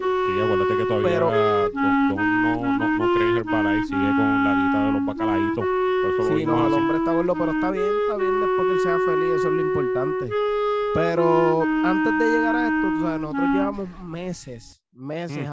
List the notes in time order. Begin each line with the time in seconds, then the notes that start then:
0.00 F#4
1.28 G#4
1.72 C#4
2.14 D#4
2.58 C#4
2.78 D#4
2.98 F4
3.43 D#4
3.88 C#4
5.15 E4
5.57 F#4
6.42 E4
7.30 D#4
7.73 G#4
8.15 F#4
10.27 G#4
11.13 F4
11.56 D#4
13.28 C#4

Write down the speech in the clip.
Sí, acuérdate que todavía Don, no, no, no cree en Herbalife, sigue con la dieta de los bacalaitos. Por eso sí, no, el hombre está gordo, pero está bien, está bien después que él sea feliz, eso es lo importante. Pero antes de llegar a esto, tú sabes, nosotros llevamos meses, meses mm.